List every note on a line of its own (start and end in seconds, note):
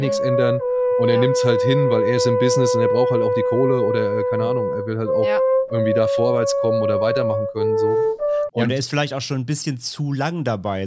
0.00 0.59 C#5
0.59 5.02 B4
5.04 5.67 C5
5.68 7.55 C#5
7.55 8.18 A4
8.19 8.49 D5